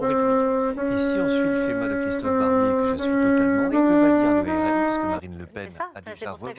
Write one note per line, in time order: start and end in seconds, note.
0.00 0.74 C4
0.75 2.23 C#4
2.23 2.97 C4
2.97 3.71 C#4
3.71 4.45 D4
4.45 5.19 D#4